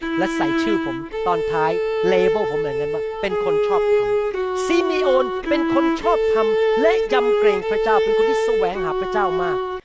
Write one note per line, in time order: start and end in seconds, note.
0.00 1.10 E4
1.12 3.28 A4
3.28 4.33 G#4
4.33 5.42 F#4
5.45 6.00 E4
6.02 7.09 A4
7.09 7.62 G#4
7.62 8.71 A4
8.74 9.80 F#4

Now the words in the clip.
และใส่ชื่อผมตอนท้ายเลเบลผมอย่างนั้นว่า เป็นคนชอบธรรมซีมีโอนเป็นคนชอบธรรมและยำเกรงพระเจ้า เป็นคนที่แสวงหาพระเจ้ามาก